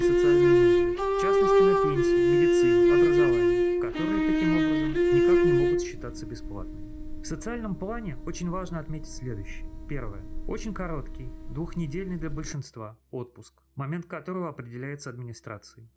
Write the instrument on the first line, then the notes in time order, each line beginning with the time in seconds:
viola
0.00 F4
0.97 G4
1.94 F4
3.94 D#4
4.94 F4
5.90 D#4